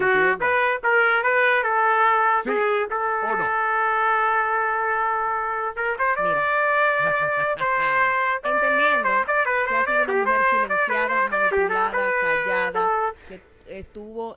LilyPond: \new Staff \with { instrumentName = "trumpet" } { \time 4/4 \tempo 4 = 146 fis'4 b'4 ais'4 b'4 | a'2 gis'4 a'4~ | a'1~ | a'2 ais'8 c''8 d''4~ |
d''2~ d''8 c''4.~ | c''8 d''4. c''8 d''8 b'8 c''8 | d''8 g'8 c''4 d''8 b'8 c''8 d''8 | g'8 a'8 b'2 a'4 | }